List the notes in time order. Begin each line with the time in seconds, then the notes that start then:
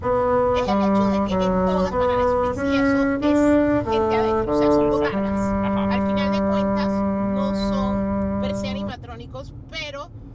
0.02 B3
0.66 G3
1.29 F#3
1.90 B3
2.55 C#4
3.20 D4
3.84 A3
4.45 D3
5.11 G3